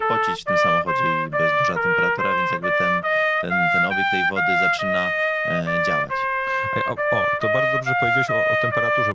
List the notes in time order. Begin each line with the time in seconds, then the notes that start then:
0.00 A4
0.45 D5
0.86 C5
1.32 D5
1.75 A#4
2.18 C5
2.62 D5
3.02 D#5
3.49 F5
3.90 G5
4.35 F5
4.78 D#5
5.65 D5
6.09 C5
6.97 D5
7.40 D#5
7.85 F5
8.27 D#5
8.71 D5